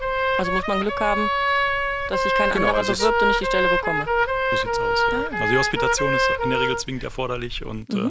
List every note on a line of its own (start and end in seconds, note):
0.00 0.42 C5
0.42 0.62 C#5
0.62 0.83 D#5
0.87 2.11 C#5
2.11 2.54 C5
2.54 2.73 C#5
2.73 2.95 C5
2.99 3.41 A#4
3.42 3.83 C5
3.83 4.04 G#4
4.06 4.26 A#4
4.26 4.65 C5
4.65 5.29 A#4
5.32 5.74 G#4
5.74 5.96 A#4
5.97 6.38 C5
6.38 6.81 A#4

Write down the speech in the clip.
Also muss man Glück haben, dass sich kein Genau, anderer also bewirbt und ich die Stelle bekomme. So sieht's aus, ja. Ah. Also die Hospitation ist in der Regel zwingend erforderlich und Mhm.